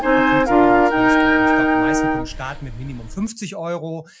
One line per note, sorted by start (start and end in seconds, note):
0.00 0.48 C4
0.00 0.45 D#4
0.00 0.46 C5
0.00 0.45 G#5
0.45 0.91 D4
0.45 0.91 F4
0.45 2.26 A#4
0.45 0.90 F5
0.90 2.27 D#4
0.90 2.25 G5